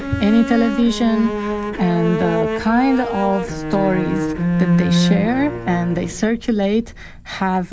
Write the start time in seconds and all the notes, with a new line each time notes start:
0.00 C#4
0.86 G#3
1.76 A3
2.60 A#3
3.48 D#3
4.37 F3
5.24 A#2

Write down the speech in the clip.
any television and the kind of stories that they share and they circulate have